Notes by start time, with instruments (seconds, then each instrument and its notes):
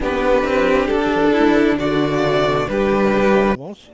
0.00 cello B3, viola D4, violin G4 B4
0.43 cello C4
0.87 cello D4, violin A4
1.32 violin E4
1.78 cello D3, violin F#4 D5
2.68 cello G3, violin G4 B4